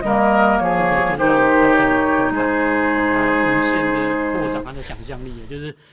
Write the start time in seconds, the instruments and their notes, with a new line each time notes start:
0.00 bassoon G3, clarinet A#3, oboe A#4, flute D#5
0.58 bassoon F3, oboe G#4, flute C#5
1.17 bassoon D#3, clarinet D#4, oboe G4, flute C5
1.73 flute C#5
2.30 bassoon G#3, oboe G#4, flute C5